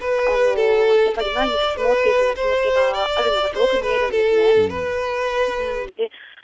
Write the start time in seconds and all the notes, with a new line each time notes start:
0.00 B4
0.56 A4
1.19 D5
1.76 B4
2.36 C5
2.93 D5
3.55 C5
3.82 B4
4.11 A4
4.69 B4